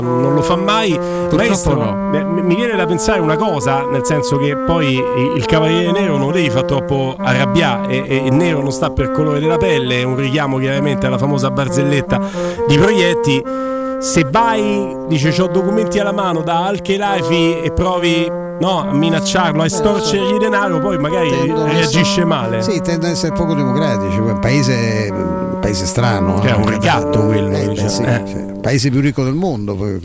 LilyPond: \new Staff \with { instrumentName = "bassoon" } { \time 4/4 \tempo 4 = 67 e4 f4 g4 a4 | b4 c'8 b8 a8 g8 f4 | g4 c4 c'8 ais8 gis4 | g4 f8 g16 f16 ais4 c'4 |
c4 f2 e4 | f4 g4 a8 b8 c'8 b8 | a8 g8 fis4 g2 | fis4 g4 d4 g,4 | }